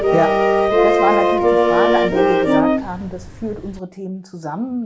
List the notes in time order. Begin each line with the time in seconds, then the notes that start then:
0.00 G3 G4 A#4 D#5
0.69 A3 F4 C5
1.38 A#3 A#4 D5
2.10 D#4 G4 C5
2.44 C4 D#4 D5
2.60 D#5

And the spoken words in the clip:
Ja, das war natürlich die Frage, an der wir gesagt haben, das führt unsere Themen zusammen.